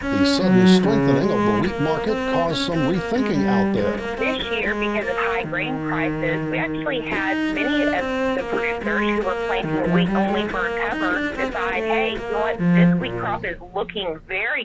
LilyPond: \new Staff \with { instrumentName = "cello" } { \time 4/4 \tempo 4 = 143 cis'4 fis4 cis4 gis4 | ais4 c'4 cis'8 c'8 ais8 gis8 | g4 gis8 ais8 c'8 ais8 gis4 | ais4 dis2.~ |
dis4 dis'4 d'4 c'4 | ais4 gis4 ais4 dis8 f8 | g8 gis8 ais4 dis'8 d'8 c'8 ais8 | a4 ais4 f4 ais,4 | }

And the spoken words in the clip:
the sudden strengthening of the wheat market caused some rethinking out there. This year, because of high grain prices, we actually had many of the producers who were planting wheat only for a cover decide, hey, you know what, this wheat crop is looking very